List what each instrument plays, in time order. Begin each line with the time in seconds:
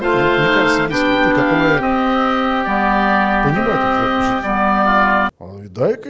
0.00 bassoon A3, clarinet F4, oboe C5 F5
0.42 clarinet D#4
0.89 bassoon B3, clarinet D4, oboe G4 G5
1.36 oboe F5
1.78 clarinet C4, bassoon C4, oboe D#5
2.64 bassoon G3, clarinet B3, oboe D5
3.53 bassoon C4, clarinet C4, oboe D#5
4.42 bassoon G3, clarinet B3, oboe D5
4.85 oboe F4